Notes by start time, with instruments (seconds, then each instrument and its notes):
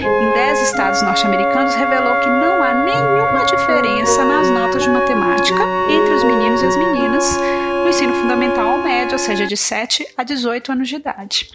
0.00 tuba G#3, clarinet G#4, saxophone C5, trumpet G#5
0.72 tuba C#4, saxophone C#5, trumpet F5
2.93 tuba C#3
3.31 tuba C#4
3.67 tuba B3
4.01 tuba A#3, clarinet F#4, trumpet A#5
4.39 tuba F#3
4.76 tuba C#4, trumpet G#5
5.11 clarinet F4
5.47 tuba F#3, clarinet F#4, trumpet A#5
5.86 tuba G#3
6.20 tuba A#3
6.61 tuba F#3
6.94 tuba C#4, clarinet F4, trumpet G#5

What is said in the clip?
em 10 estados norte-americanos revelou que não há nenhuma diferença nas notas de matemática entre os meninos e as meninas no ensino fundamental ao médio, ou seja, de 7 a 18 anos de idade.